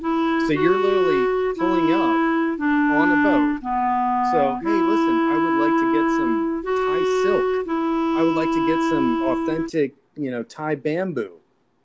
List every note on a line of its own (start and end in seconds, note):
0.00 0.51 E4
0.53 1.54 F#4
1.55 2.57 E4
2.57 3.59 D4
3.61 4.61 B3
4.61 6.63 E4
6.63 7.65 F#4
7.65 9.68 E4